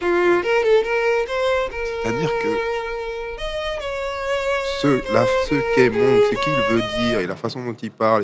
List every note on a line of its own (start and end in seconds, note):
0.01 0.43 F4
0.43 0.63 A#4
0.63 0.83 A4
0.83 1.26 A#4
1.27 1.69 C5
1.71 3.37 A#4
3.37 3.79 D#5
3.79 5.04 C#5
5.04 5.46 C5
5.47 5.90 A#4
5.93 6.34 G#4
6.34 6.76 C#5
6.76 7.18 D#5